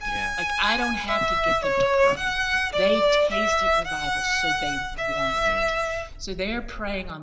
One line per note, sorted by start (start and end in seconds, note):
0.00 1.07 G#5
1.07 1.62 E5
1.62 2.16 C#5
2.16 2.72 F#5
2.72 3.28 D5
3.31 3.84 E5
3.84 4.95 F#5
4.97 6.09 E5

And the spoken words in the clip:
Yeah. Like I don't have to get them to pray. They've tasted revival, so they want mm. it. So they're praying on